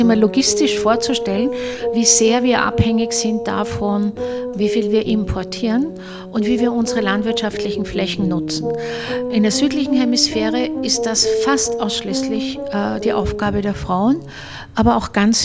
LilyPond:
\new Staff \with { instrumentName = "tuba" } { \time 4/4 \tempo 4 = 134 fis4 gis4 ais4 b4 | ais4 b4 ais2~ | ais4~ ais16 b4 gis4 fis8.~ | fis2~ fis16 gis8 ais8 b8.~ |
b16 ais8 gis8 fis8 f8 dis4 ais8.~ | ais16 b4 c'8. d'4 dis'4 | c'8 ais8 a4 ais4 c'4 | cis'4 gis4 cis2 | }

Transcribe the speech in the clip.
immer logistisch vorzustellen, wie sehr wir abhängig sind davon, wie viel wir importieren und wie wir unsere landwirtschaftlichen Flächen nutzen. In der südlichen Hemisphäre ist das fast ausschließlich äh, die Aufgabe der Frauen, aber auch ganz